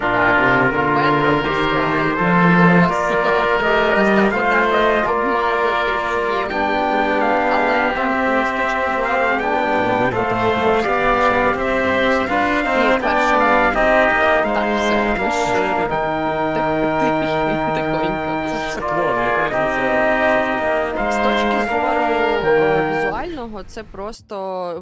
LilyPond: <<
  \new Staff \with { instrumentName = "trumpet" } { \time 4/4 \tempo 4 = 83 ais'2 c''2 | d''4 dis''4 f''8 dis''8 d''4~ | d''4 g''4 f''4 e''4~ | e''8 f''8 g''4 f''2 |
e''4 f''4 g''8 f''8 dis''4 | f''2 g''2~ | g''2 d''4 dis''4~ | dis''4 f''2 g''4 | }
  \new Staff \with { instrumentName = "oboe" } { \time 4/4 f'4 ais'2 a'4 | ais'2 c''4 ais'4~ | ais'4 g'2.~ | g'2 c''4 d''4 |
c''4 b'8 c''8 d''4 g'4 | c''4 ais'2.~ | ais'2~ ais'8 gis'8 g'4~ | g'4 c''4 ais'2 | }
  \new Staff \with { instrumentName = "trombone" } { \time 4/4 d'4 f'4 g'4 f'4~ | f'4 g'4 f'2~ | f'4 d'2 c'4~ | c'4 d'4 a'4 g'4~ |
g'4 f'8 dis'8 d'4 dis'4~ | dis'4 d'4 dis'2~ | dis'2 f'4 dis'4~ | dis'2 d'4 ais4 | }
  \new Staff \with { instrumentName = "cello" } { \time 4/4 ais,8 c8 d4 dis4 f4 | ais4 a8 g8 a4 ais4~ | ais4 b2 c'4~ | c'4 b4 a4 b4 |
c'4 d'8 c'8 b4 c'8 ais8 | gis4 ais4 dis2~ | dis2 ais4 c'4~ | c'8 ais8 gis4 ais4 dis4 | }
>>